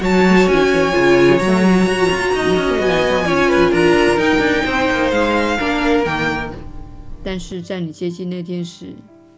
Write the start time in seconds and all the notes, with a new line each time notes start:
0.00 F#3 F#4 C#5 A5
0.47 C#4 G#5
0.91 C#3 F4
1.38 F#3 F#4 A#5
1.86 F#4
2.10 F4
2.33 D#4 D#5
2.56 C#4
2.78 B3 G#5
3.25 C#4 F4 C#5
3.48 B4
3.70 D4 A#4 A#5
4.17 D#4 G5
4.39 D4
4.64 C4 C5
4.90 A#3
5.10 G#3 F5
5.58 A#3 D4 A#4
6.04 D#3 A#3 G5